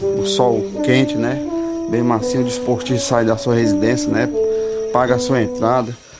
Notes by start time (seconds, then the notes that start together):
0.00 G3
0.75 D4
1.45 E4
2.19 B3
2.87 C#4
3.61 D4
4.31 A3
5.06 B3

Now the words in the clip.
o sol quente, né? Mesmo assim, o desportista sai da sua residência, né? Paga a sua entrada